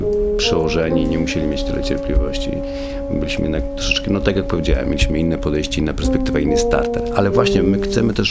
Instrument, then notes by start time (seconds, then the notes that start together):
tuba
0.00 G#3
0.42 A#3
0.88 C4
1.28 C#4
6.02 C4
6.46 A#3
7.28 G3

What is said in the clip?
przełożeni nie musieli mieć tyle cierpliwości. Byliśmy jednak troszeczkę, no tak jak powiedziałem, mieliśmy inne podejście, inna perspektywa, inny starter. Ale właśnie my chcemy też